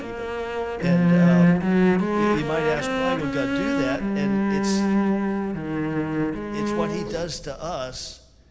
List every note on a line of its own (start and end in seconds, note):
0.00 0.79 A#3
0.82 1.61 F3
1.61 2.00 F#3
2.00 2.38 G#3
2.38 2.77 A#3
2.80 3.19 C4
3.19 3.98 C#4
4.00 5.54 G3
5.54 6.33 D#3
6.34 7.13 G#3